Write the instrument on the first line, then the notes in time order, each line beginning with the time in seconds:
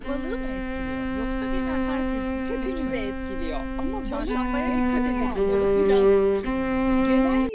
viola
0.03 C4
4.28 B3
5.36 G3
6.44 C4